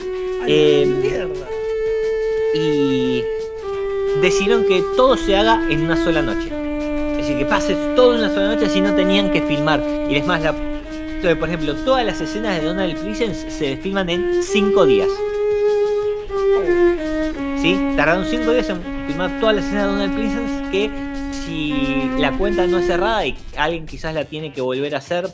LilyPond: \new Staff \with { instrumentName = "viola" } { \time 4/4 \tempo 4 = 83 fis'2 a'2~ | a'4 g'2 e'4~ | e'4 d'2.~ | d'2. dis'4~ |
dis'2.~ dis'8 f'8 | g'4 gis'4. g'8 f'8 dis'8 | cis'4 dis'4 cis'2~ | cis'2 c'4 f'4 | }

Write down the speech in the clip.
¡A la eh, mierda! Y decidieron que todo se haga en una sola noche. Es decir, que pase todo en una sola noche, así no tenían que filmar. Y es más, la, entonces, por ejemplo, todas las escenas de Donald Pleasence se filman en 5 días. Oh, ¿Sí? Tardaron 5 días en filmar todas las escenas de Donald Pleasence que si la cuenta no es cerrada y alguien quizás la tiene que volver a hacer